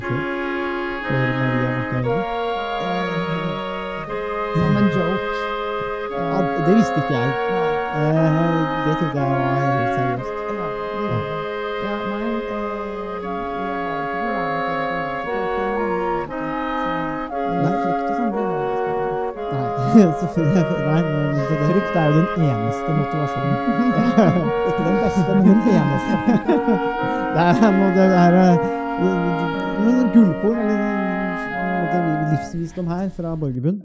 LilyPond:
<<
  \new Staff \with { instrumentName = "flute" } { \time 4/4 \tempo 4 = 59 cis''4 dis''4 f''4 dis''4~ | dis''2 f''4 fis''4 | gis''4 f''4 dis''2~ | dis''4 f''2 fis''8 ais''8 |
gis''4 f''4 fis''4 f''4 | dis''2 f''2 | fis''4 gis''4 fis''4 f''4~ | f''4 dis''2 f''4 | }
  \new Staff \with { instrumentName = "oboe" } { \time 4/4 gis'2 cis''2 | c''2 cis''2 | dis''4 cis''4 c''2~ | c''4 cis''2. |
dis''4 cis''2.~ | cis''4 c''4 cis''2~ | cis''4 c''4 ais'4 gis'4 | ais'2 gis'2 | }
  \new Staff \with { instrumentName = "clarinet" } { \time 4/4 f'4 dis'4 ais'2 | gis'2. ais'4 | dis'4 f'8 fis'8 gis'2~ | gis'2. fis'8 f'8 |
dis'4 gis'4 fis'4 gis'4 | ais'4 gis'2. | ais'4 dis'4 cis'8 dis'8 f'8 dis'8 | cis'2 c'4 gis4 | }
  \new Staff \with { instrumentName = "bassoon" } { \time 4/4 cis'4 c'4 ais8 gis8 fis4 | gis2 cis'8 c'8 ais4 | c'4 cis'4 gis2~ | gis4 cis'4 c'4 ais4 |
c'4 cis'4 ais4 gis4 | fis4 gis4 cis4 cis'8 c'8 | ais4 gis4 ais8 c'8 cis'8 c'8 | ais8 gis8 fis4 gis4 cis4 | }
>>